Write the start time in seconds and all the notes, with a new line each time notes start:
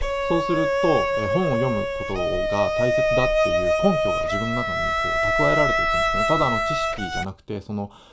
0.01 C#5
2.15 D#5
4.28 E5
6.97 F#5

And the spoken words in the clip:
そうすると、え、本を読むことが大切だっていう根拠が自分の中にこう蓄えられていくんですね。ただの知識じゃなくて、その